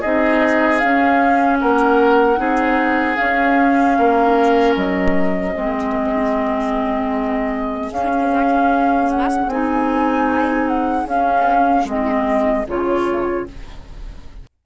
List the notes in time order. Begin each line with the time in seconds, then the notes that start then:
0.00 C4 D#4 G#4 D#5
0.78 C#4 F5
1.59 A#3 A#4 F#5
2.36 C4 D#4 G#4
3.16 C#4 F5
3.98 A#3 A#4
4.75 F#3 D#5
5.53 G#3 C4 G#4
7.90 C#4 F5
9.10 F#5
9.46 C4 D#4 G#5
10.67 F#5
11.05 C#4 F5
11.84 G#3 C4 D#5
12.67 C#3 F4 C#5